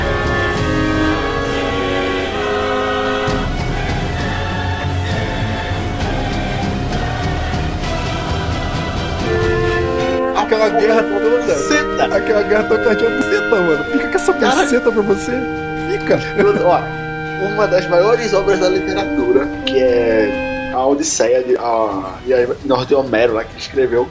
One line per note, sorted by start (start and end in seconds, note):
0.00 0.57 C#4
0.00 0.56 F4
0.00 1.74 G#4
0.00 2.28 C#5
0.59 1.15 C4
0.59 1.13 D#4
1.13 2.30 A#3
1.13 2.29 C#4
1.75 2.31 F#4
2.31 3.43 G#3
2.31 3.46 C4
2.31 9.23 G#4
2.31 3.45 D#5
3.43 9.20 C#3
3.43 9.23 C#4
3.43 11.53 F5
9.23 10.38 A3
9.23 9.81 F4
9.23 10.39 F4
9.81 10.36 C4
10.36 11.53 A#3
10.36 11.51 D4
10.36 12.70 A#4
11.53 12.68 G3
11.53 13.84 D#4
11.53 12.09 D#5
12.09 14.97 F5
12.68 13.83 G#3
12.68 13.82 C5
13.82 15.00 A#3
13.82 19.59 A#4
13.88 15.00 D4
15.00 18.44 D#3
15.00 20.76 D#4
15.00 20.17 G5
18.44 19.02 D#4
19.04 19.61 D4
19.61 20.76 C4
19.61 20.76 C5
20.17 20.75 G#5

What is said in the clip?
Aquela guerra toda. buceta. Aquela guerra toda de buceta, mano. Fica com essa buceta pra você. Fica. Ó, uma das maiores obras da literatura, que é a Odisseia de a, e a Norte de Homero, lá que escreveu.